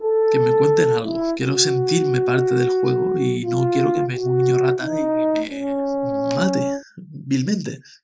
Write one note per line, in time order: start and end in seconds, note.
0.00 1.02 A4
1.04 1.39 E4
1.41 3.42 F#4
3.42 4.10 F4
4.12 4.79 F#4
4.79 5.47 D#4
5.49 6.83 C#4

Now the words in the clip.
Que me cuenten algo. Quiero sentirme parte del juego y no quiero que venga un niño rata y que me mate vilmente.